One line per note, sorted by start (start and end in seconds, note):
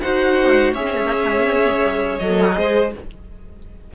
0.00 0.73 D#4
0.00 0.75 F#4
0.00 0.73 C5
0.00 0.73 F#5
0.73 2.19 C#4
0.73 2.21 G#4
0.73 2.56 C#5
0.73 2.18 E5
2.18 2.56 F#3
2.18 2.53 A4
2.18 2.91 D#5
2.53 2.94 G#3
2.53 2.90 G#4
2.53 2.93 C5